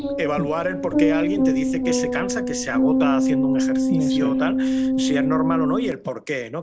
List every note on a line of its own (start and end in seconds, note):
0.00 0.91 C#4
0.92 1.37 D4
1.37 1.82 C4
1.82 2.73 B3
2.73 5.91 C4